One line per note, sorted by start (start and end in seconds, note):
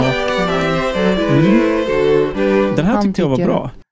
0.00 0.48 B3
0.00 0.93 G4
0.00 0.70 D5
0.00 0.24 G5
0.28 0.47 F#5
0.47 0.94 C4
0.47 0.93 E5
0.71 1.17 C5
0.93 1.17 F#3
0.93 1.16 A4
0.93 1.40 D5
1.16 1.41 G#3
1.16 1.85 E4
1.16 1.85 B4
1.41 1.88 A3
1.41 2.34 C5
1.85 2.33 D3
1.85 2.33 F#4
1.85 2.31 A4
2.33 2.80 G3
2.33 2.80 D4
2.33 2.82 G4
2.33 2.81 B4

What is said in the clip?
Backman. Mm. Den här Han tyckte jag var bra.